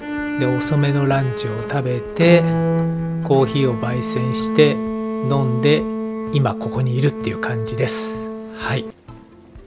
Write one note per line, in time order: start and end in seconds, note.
0.00 1.10 D4
1.10 2.21 G#3
2.24 3.35 E3
3.37 8.90 A3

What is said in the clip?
で遅めのランチを食べてコーヒーを焙煎して飲んで今ここにいるっていう感じです。はい。